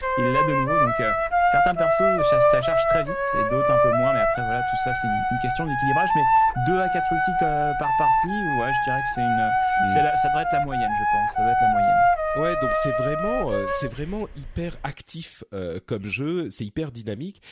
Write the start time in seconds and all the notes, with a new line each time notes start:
0.01 C5
0.66 D5
0.86 E5
1.30 F5
1.75 E5
2.17 D5
2.61 E5
3.06 C#5
3.49 D5
3.92 E5
4.35 F#5
5.65 G#5
6.08 A5
6.53 F#5
7.82 A5
8.27 G#5
9.14 F#5
10.43 F5
10.69 F#5
10.87 G#5
11.33 F#5
11.73 F5
12.15 D#5
13.48 C#5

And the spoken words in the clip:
il l'a de nouveau. Donc certains persos ça charge très vite et d'autres un peu moins. Mais après voilà, tout ça c'est une, question d'équilibrage. Mais 2 à 4 ultis par partie, ouais, je dirais que c'est une, hmm. ça devrait être la moyenne, je pense. Ça doit être la moyenne. Ouais, donc c'est vraiment, euh, c'est vraiment hyper actif euh, comme jeu, c'est hyper dynamique.